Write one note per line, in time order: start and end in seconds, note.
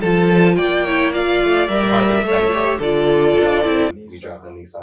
0.00 0.59 F3
0.00 0.87 F4
0.00 0.56 A4
0.00 0.55 A5
0.55 1.43 A#3
0.55 0.85 D5
0.55 1.12 G5
0.85 1.13 E4
0.85 1.12 C#5
1.12 1.68 F4
1.12 2.24 D5
1.12 1.67 F5
1.43 1.68 A3
1.67 2.22 G3
1.67 2.24 A#4
1.67 2.79 E5
2.22 2.78 A3
2.22 2.52 A4
2.22 2.78 C#5
2.52 2.80 G4
2.78 3.35 D3
2.78 3.64 F4
2.78 3.90 A4
2.78 3.91 D5
3.39 3.64 D4
3.64 3.91 C4
3.64 3.91 E4